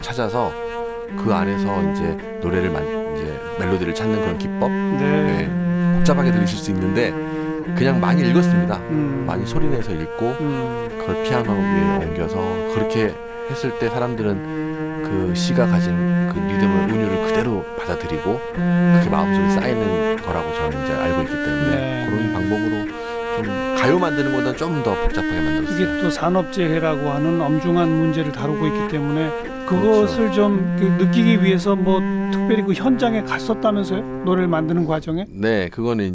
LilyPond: \new Staff \with { instrumentName = "cello" } { \time 4/4 \tempo 4 = 55 ais4 g4 a4 ais8 a8 | g4 f4 dis4 f4 | ais,4 ais4 a8 g8 a4 | ais4 dis4 f4 g8 a8 |
ais4 f8 g8 a8 ais8 c'8 d'8 | dis'4 ais8 c'8 d'8 ais8 dis'8 d'8 | c'2 gis8 ais8 c'4 | f4 g4 c2 | }